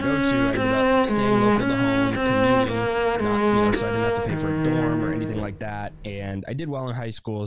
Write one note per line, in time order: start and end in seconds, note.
0.00 0.54 C#4
0.56 1.08 C4
1.08 1.60 G#3
1.60 2.13 C#4
2.15 2.67 C4
2.67 3.19 A#3
3.19 3.73 G#3
3.75 4.28 A#3
4.30 5.37 D#3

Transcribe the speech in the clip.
go to, I ended up staying local to home, commuting, not, you know, so I didn't have to pay for a dorm or anything like that. And I did well in high school.